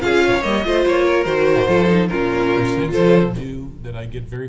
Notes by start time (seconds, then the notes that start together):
0.00 C#4 F4 G#4 F5
0.24 C#5
0.42 G3 A#3 D#5
0.64 A3 F4 C5
0.86 A#3 C#5
1.05 A#4
1.24 D#3 F#4 C5
1.67 F3 F4 A4
1.88 D#4
2.08 A#2 C#4 F4 A#4
2.88 F4 A4 C5
2.95 F3